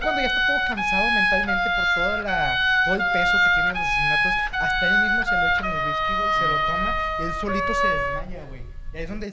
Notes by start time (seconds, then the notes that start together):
0.00 F#5
0.76 G#5
1.47 F5
2.27 F#5
2.98 F5
3.74 G#5
4.52 F#5
5.25 F5
5.62 D#5
7.46 C#5